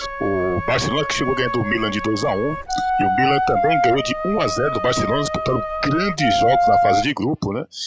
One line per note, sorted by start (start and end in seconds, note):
0.00 2.64 C#5
2.66 3.53 F#5
3.53 3.95 F5
3.95 6.16 D#5
6.16 7.05 F5